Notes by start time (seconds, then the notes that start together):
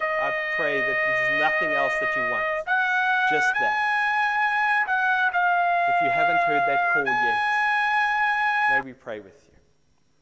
0.00 D#5
2.66 F#5
3.54 G#5
4.86 F#5
5.32 F5
7.05 G#5